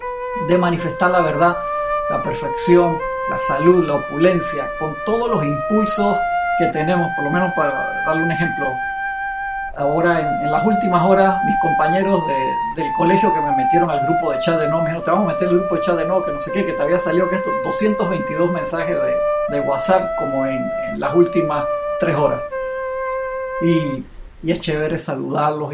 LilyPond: \new Staff \with { instrumentName = "flute" } { \time 4/4 \tempo 4 = 80 b'4 c''4 d''4 ais'4 | c''4 d''2 dis''4 | f''4 g''2.~ | g''4 f''2 g''4 |
ais''4 a''4 g''8 f''8 e''4 | d''2 c''2~ | c''4 d''4 e''2 | d''2 c''2 | }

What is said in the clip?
de manifestar la verdad, la perfección, la salud, la opulencia, con todos los impulsos que tenemos, por lo menos para darle un ejemplo. Ahora, en, las últimas horas, mis compañeros del colegio que me metieron al grupo de chat de no, me dijeron, te vamos a meter en el grupo de chat de no, que no sé qué, que te había salido que esto, 222 mensajes de, WhatsApp como en, en las últimas tres horas. Y y es chévere saludarlos